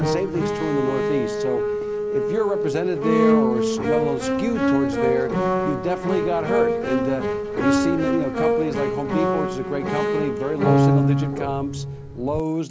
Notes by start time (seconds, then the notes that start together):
0.00 D#3
0.38 G#3
3.02 A3
3.83 A#3
4.19 C4
4.55 C#4
4.93 A#3
5.33 F#3
6.07 G#3
6.45 A#3
6.82 C4
7.19 G#3
7.60 C#4
7.98 C4
8.34 A#3
8.72 G#3
9.10 F#3
9.87 G#3
10.62 C#3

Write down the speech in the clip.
The same thing's true in the Northeast. So if you're represented there or let alone skewed towards there, you definitely got hurt. And uh, you've seen you know companies like Home Depot, which is a great company, very low single-digit comps. Lowe's,